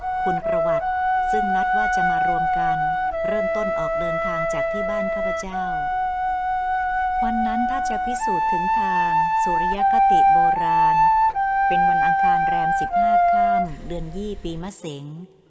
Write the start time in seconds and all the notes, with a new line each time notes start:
0.00 F#5
0.41 E5
0.79 F#5
3.11 E5
5.50 F#5
8.19 A5
9.77 G5
10.54 A5
11.33 G5
12.89 F5